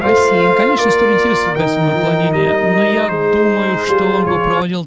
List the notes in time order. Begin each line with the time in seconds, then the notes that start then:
0.00 A3 F4 C5 F5
0.77 A#3 A#4 D5
1.54 D#3 D#4 G5
1.94 F3
2.32 G3 D#5
3.08 G#3 G#4 C5
3.87 G3 F4
4.25 F3 C#5